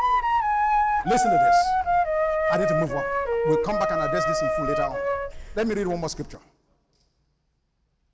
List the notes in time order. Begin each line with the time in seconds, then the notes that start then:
0.00 B5
0.21 A#5
0.41 G#5
1.04 F#5
1.24 F5
1.62 F#5
1.85 F5
2.04 D#5
2.88 C#5
3.25 A#4
3.68 D#5
4.90 C#5